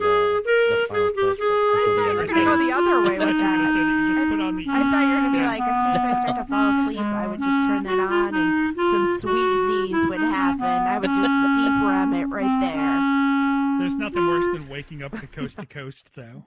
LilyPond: \new Staff \with { instrumentName = "clarinet" } { \time 4/4 \tempo 4 = 132 gis'4 ais'4 gis'8 g'8 gis'4~ | gis'4 e'4 f'4 dis'4~ | dis'2~ dis'16 cis'4.~ cis'16~ | cis'16 b2 cis'4 gis8.~ |
gis16 cis'4 fis'8 f'8 dis'4 f'8.~ | f'16 fis'4. e'8 dis'8 cis'8 b8.~ | b16 cis'2. c'8. | cis'2. f'4 | }